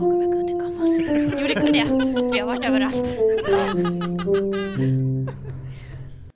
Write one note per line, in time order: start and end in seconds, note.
0.00 0.78 F4
0.78 1.05 E4
1.07 1.30 D4
1.30 1.56 C#4
1.59 1.85 D4
1.87 2.12 C4
2.12 2.65 B3
2.65 2.91 C4
2.91 3.16 B3
3.16 3.43 A3
3.46 3.72 G3
3.72 4.25 F3
4.25 4.75 G3
4.75 5.28 C3